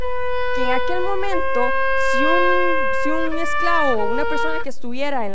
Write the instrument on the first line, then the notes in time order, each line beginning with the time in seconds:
oboe
0.00 B4
1.30 C5
3.30 D5
3.97 A#4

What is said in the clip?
que en aquel momento, si un, si un esclavo o una persona que estuviera en